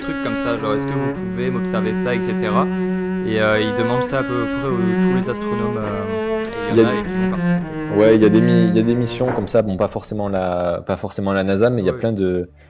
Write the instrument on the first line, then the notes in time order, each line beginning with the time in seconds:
cello
0.00 C#4
0.57 C#3
1.15 F#3
3.51 B3
4.10 C#4
4.69 F#3
5.22 G#3
5.89 A3
6.47 A#3
6.75 G#3
7.05 F#3
7.35 F3
7.61 D#3
8.21 F3
8.81 A#2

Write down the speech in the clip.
trucs comme ça, genre est-ce que vous pouvez m'observer ça, etc. Et euh, ils demandent ça à peu près à tous les astronomes, euh, et il y en Il a- a qui vont participer. Ouais, il y a des mi- il y a des missions comme ça, bon pas forcément la pas forcément la NASA, mais il y a plein de